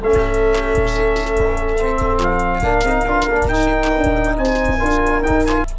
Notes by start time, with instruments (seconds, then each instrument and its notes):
0.00 tuba A3, trombone C#4, horn A4, trumpet E5
1.79 trombone C4
2.18 tuba F3, trumpet F5
2.60 tuba A#3, trombone D4, horn A#4
2.83 tuba C4, trombone D#4
3.06 tuba D4, trombone F4
3.28 tuba A#3, trombone D4
3.47 tuba D#4, trombone D#4, trumpet G5
3.97 tuba D4
4.37 tuba C4, horn C5, trumpet G#5
4.78 tuba D4, trombone F4, horn A#4
5.21 tuba D#4, trombone D#4, trumpet G5
5.45 trombone F4, trumpet G#5